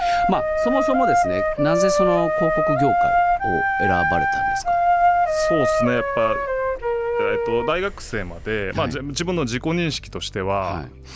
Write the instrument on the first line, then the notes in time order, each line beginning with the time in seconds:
flute
0.00 F5
0.32 D#5
0.93 F5
1.23 D#5
1.56 D5
2.16 D#5
2.76 F5
3.39 G5
4.64 F5
5.25 D#5
5.85 C#5
6.46 C5
6.81 A#4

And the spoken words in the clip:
まあそもそもですねなぜその広告業界を選ばれたんですか？そうですね。やっぱ。えっと、大学生まで、まあ、はいじ自分の自己認識としては、はい。